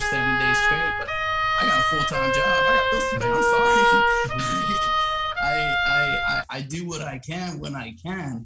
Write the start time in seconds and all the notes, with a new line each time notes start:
0.00 G#4
1.07 D#5
2.12 C5
3.21 A#4
4.29 D#5
5.35 F5